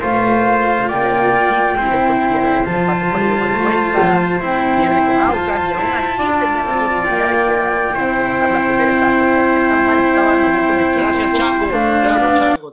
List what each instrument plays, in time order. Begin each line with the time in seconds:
0.00 double bass A3, cello F4, trumpet C5, flute F5
0.88 double bass A#3, trumpet D5, flute G5
1.76 double bass C4, cello E4, trumpet C5
2.64 double bass F3, cello F4, flute A5
3.10 double bass G3
3.53 double bass A3
4.01 double bass F3
4.40 double bass C4, cello E4, flute G5
5.29 double bass F4, cello F4, flute A5
5.75 double bass E4
6.18 double bass D4, trumpet D5
6.63 double bass C4
7.04 double bass A#3, flute G5
7.94 double bass C4, cello E4, trumpet C5
11.71 double bass A3, cello D4, flute F5
12.14 double bass B3, trumpet D5